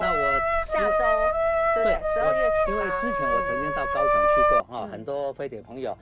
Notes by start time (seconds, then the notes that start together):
0.00 E5
0.68 D#5
1.32 E5
2.00 D#5
2.65 C#5
3.96 D5